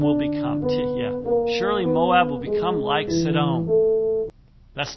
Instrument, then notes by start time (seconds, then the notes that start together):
tuba
0.00 D4
0.62 B3
1.24 A#3
1.83 B3
2.45 G#3
3.07 E3
3.66 A3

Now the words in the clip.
will become. Yeah. Surely Moab will become like Sodom. That's